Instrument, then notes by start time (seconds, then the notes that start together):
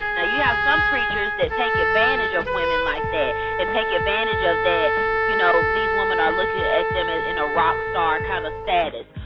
oboe
0.00 G#4
1.50 A4
2.45 B4
2.96 A4